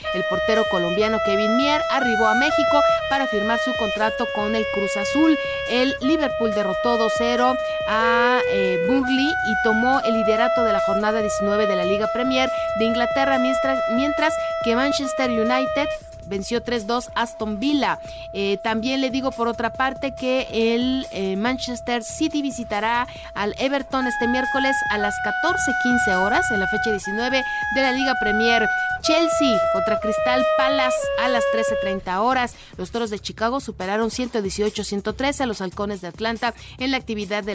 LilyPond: \new Staff \with { instrumentName = "clarinet" } { \time 4/4 \tempo 4 = 60 dis''4 e''4 fis''8 e''8 dis''4 | cis''2 dis''2 | b'4 fis''4 e''4 dis''4 | e''2. dis''4 |
e''1~ | e''1 | gis''4 fis''2 gis''4 | fis''4 e''4 dis''4 cis''4 | }